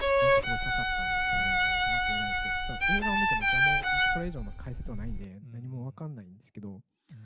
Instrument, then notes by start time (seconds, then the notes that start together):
violin
0.00 C#5
0.43 F#5
2.80 G5
3.01 A5
3.40 G5
3.83 F#5